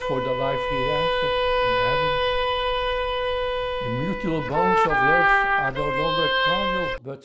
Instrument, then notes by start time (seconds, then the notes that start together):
oboe
0.00 B4
4.53 A4
4.88 G4
5.74 C5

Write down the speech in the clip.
for the life hereafter in heaven. The mutual bonds of love are no longer carnal but